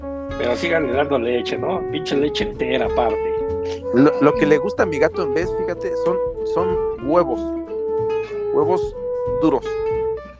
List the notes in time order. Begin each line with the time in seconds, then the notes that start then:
0.00 C#4
1.27 F#4
2.23 G#4
2.55 A4
3.82 B4
4.81 A4
5.12 G#4
5.42 A4
5.74 B4
6.34 A4
7.02 E4
7.67 A4
8.27 G#4
8.92 B4
9.59 A4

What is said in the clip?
Pero síganle dando leche, ¿no? Pinche leche entera aparte. Lo, lo que le gusta a mi gato en vez, fíjate, son, son huevos. Huevos duros.